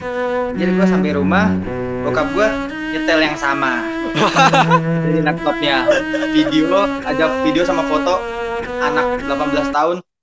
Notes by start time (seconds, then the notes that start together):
0.00 B3
0.55 F#3
1.09 F#2
1.66 B2
2.17 C#4
2.69 D#4
3.27 E4
4.34 E3
5.37 E4
5.97 D#4
6.48 C#4
7.03 C4
7.61 C#4
8.09 A#3
8.65 B3
9.20 C#4